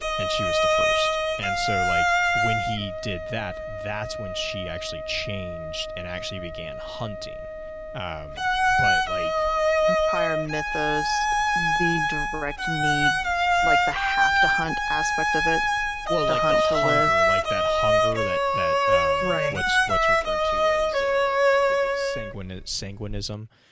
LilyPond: \new Staff \with { instrumentName = "violin" } { \time 4/4 \tempo 4 = 86 dis''2 f''2 | dis''1~ | dis''1 | fis''4 dis''2 gis''4~ |
gis''2 fis''4 f''4 | g''4 gis''2 dis''4 | e''4 dis''4 cis''2 | fis''8 e''8 dis''4 cis''2 | }